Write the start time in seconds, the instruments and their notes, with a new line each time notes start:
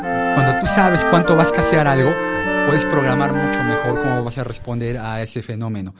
0.00 bassoon F3, clarinet C4, oboe A4, flute F5
0.61 bassoon G3, clarinet A#3, oboe G4, flute D#5
0.93 bassoon A3, clarinet C4
1.23 bassoon A#3, clarinet D4, oboe F4, flute D5
1.51 clarinet E4, oboe G4
1.83 bassoon F3, clarinet F4, oboe A4, flute C5
2.14 clarinet D#4
2.42 bassoon F#3, clarinet D4, flute D5
2.72 flute C5
3.02 bassoon G3, flute A#4
3.33 oboe G4
3.63 bassoon D3, flute A4
3.94 oboe F#4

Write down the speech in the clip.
Cuando tú sabes cuánto va a escasear algo, Claro. puedes programar mucho mejor cómo vas a responder a ese fenómeno.